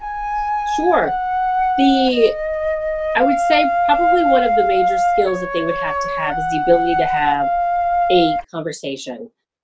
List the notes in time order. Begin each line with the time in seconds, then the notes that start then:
0.00 G#5
1.04 F#5
2.11 D#5
3.16 F5
5.25 C#5
6.29 F#5
7.36 F5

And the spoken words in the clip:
Sure. The I would say probably one of the major skills that they would have to have is the ability to have a conversation